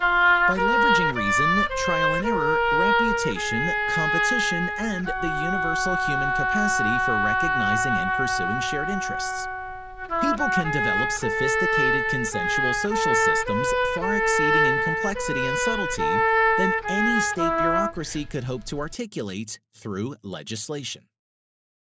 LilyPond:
\new Staff \with { instrumentName = "oboe" } { \time 4/4 \tempo 4 = 107 f'4 ais'4 d''4 c''4 | ais'2 gis'2~ | gis'4 fis'2.~ | fis'1~ |
fis'2 e'8 fis'8 gis'4 | a'2 gis'4 a'4 | b'4 a'2 b'4~ | b'8 a'4. gis'4 e'4 | }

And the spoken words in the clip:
By leveraging reason, trial and error, reputation, competition, and the universal human capacity for recognizing and pursuing shared interests. People can develop sophisticated consensual social systems far exceeding in complexity and subtlety than any state bureaucracy could hope to articulate through legislation.